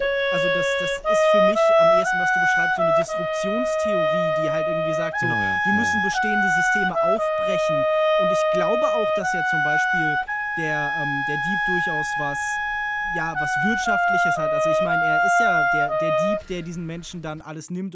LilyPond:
\new Staff \with { instrumentName = "clarinet" } { \time 4/4 \tempo 4 = 117 cis''2 dis''4 e''4 | fis''4. e''8 dis''2~ | dis''2 gis''2 | fis''4. e''8 dis''2~ |
dis''2 fis''2 | gis''1~ | gis''2 fis''4 f''4 | dis''4 f''2 dis''4 | }